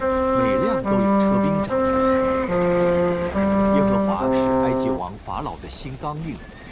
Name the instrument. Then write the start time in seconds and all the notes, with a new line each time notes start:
bassoon
0.00 C4
0.83 G3
1.68 C4
2.47 F3
3.33 G3
4.17 C3